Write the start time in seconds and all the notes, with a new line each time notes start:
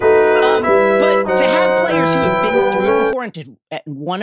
0.00 A3 D#4 F#4 B4
0.62 G3 E4 B4 E5
1.25 F#3 D#4 C5 F#5
1.87 E3 E4 B4 G5
2.23 F#3
2.52 G3 B3
2.84 A3 C#4